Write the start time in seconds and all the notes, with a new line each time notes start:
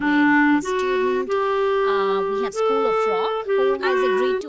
0.00 D4
0.61 F#4
1.26 G4
2.53 A4
3.45 G4
3.78 F#4